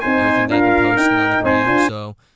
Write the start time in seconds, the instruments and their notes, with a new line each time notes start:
0.00 tuba C4, horn D#4, trumpet C5 G#5
0.48 tuba D4, horn F4, trumpet A#4 F5
0.96 tuba D#4, horn D#4, trumpet G5
1.43 tuba C4, trumpet C5 G#5
1.65 tuba D4, horn F4